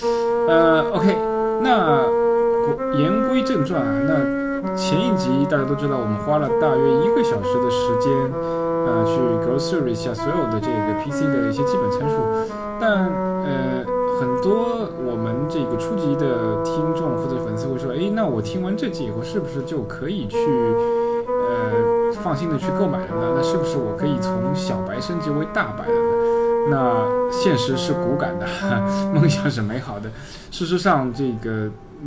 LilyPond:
\new Staff \with { instrumentName = "bassoon" } { \time 4/4 \tempo 4 = 65 ais4 a4 ais4 c'4 | cis'4 fis4 gis4 ais4 | b4 e2 e'8 dis'8 | cis'8 b8 a8 gis8 fis4 b4 |
e1~ | e2 ais4 b8 ais8 | gis8 fis8 e4 fis4 gis4 | ais4 b4 f4 g4 | }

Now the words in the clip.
呃，OK，那言归正传啊，那前一集大家都知道，我们花了大约一个小时的时间，呃，去 go through 一下所有的这个 PC 的一些基本参数。但呃，很多我们这个初级的听众或者粉丝会说：“哎，那我听完这集以后，是不是就可以去呃放心的去购买了呢？那是不是我可以从小白升级为大白了呢？”那现实是骨感的，梦想是美好的。事实上，这个